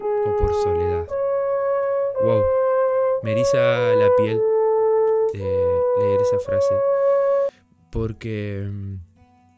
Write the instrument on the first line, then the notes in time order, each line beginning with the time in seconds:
horn
0.00 G#4
1.08 C#5
2.14 C5
3.24 C#5
3.75 B4
4.27 A4
5.39 B4
6.45 C#5